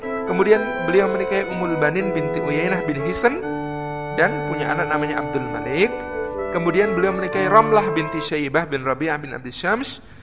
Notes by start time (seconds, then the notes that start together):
0.00 C4 E4 A4 E5
0.26 F#5
0.51 B3 B4 G5
0.73 C5
0.98 A3 F#5
1.44 B3 D#4 B4
1.95 E3 B3 G#4 E5
2.94 A3 C#4 A4
3.40 D3 D4 F#5
4.90 D4
5.61 C#4
5.86 B3 B4
6.10 A3
6.33 G3 E5
6.81 A3 C#4 A4
7.08 D5
7.30 D3 F4
7.79 A3 E4 C5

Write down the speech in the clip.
Kemudian beliau menikahi Ummul Banin binti Uyainah bin Hisan dan punya anak namanya Abdul Malik. Kemudian beliau menikahi Ramlah binti Syaibah bin Rabi'ah bin Abdi Syams